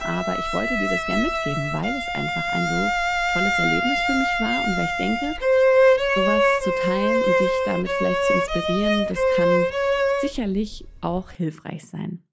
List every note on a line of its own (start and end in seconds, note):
0.00 1.82 E5
1.82 5.38 F5
5.41 5.98 C5
5.98 6.60 C#5
6.60 7.84 C5
7.86 8.47 C#5
8.47 9.09 D#5
9.15 9.71 C5
9.71 10.33 C#5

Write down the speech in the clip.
Aber ich wollte dir das gern mitgeben, weil es einfach ein so tolles Erlebnis für mich war und weil ich denke, sowas zu teilen und dich damit vielleicht zu inspirieren, das kann sicherlich auch hilfreich sein.